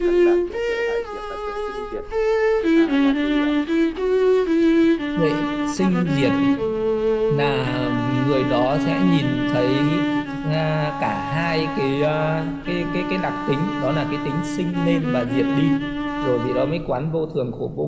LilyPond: \new Staff \with { instrumentName = "viola" } { \time 4/4 \tempo 4 = 114 f'4 ais'4 gis'2 | a'4 e'8 cis'8 d'4 e'8 fis'8~ | fis'8 e'4 d'4. cis'16 b16 cis'8~ | cis'8 a2 d'4.~ |
d'8 cis'4 d'2 cis'8~ | cis'1 | d'1 | cis'8 b8 cis'4 d'2 | }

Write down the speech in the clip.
căn bản giữa tuệ hoại diệt và tuệ sinh diệt à, là gì ạ? Tuệ sinh diệt là người đó sẽ nhìn thấy à, cả hai cái à, cái cái cái đặc tính đó là cái tính sinh lên và diệt đi rồi vì đó mới quán vô thường khổ vô